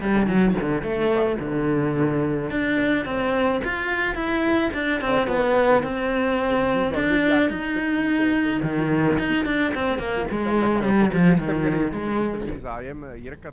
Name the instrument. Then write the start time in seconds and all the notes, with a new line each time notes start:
cello
0.00 G3
0.27 F#3
0.60 D3
0.82 A3
1.39 D3
2.50 D4
3.05 C4
3.64 F4
4.14 E4
4.73 D4
5.01 C4
5.27 B3
5.83 C4
6.95 D4
7.49 D#4
8.62 D#3
9.18 D#4
9.45 D4
9.74 C4
9.98 A#3
10.30 G#3
10.82 G3
11.13 F3
11.38 D#3
11.91 G#3